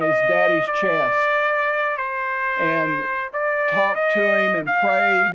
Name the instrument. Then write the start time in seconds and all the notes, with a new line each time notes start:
trumpet
0.00 D#5
0.66 D5
1.97 C5
3.33 D5
3.95 D#5
4.66 F5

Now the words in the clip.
his daddy's chest and talked to him and prayed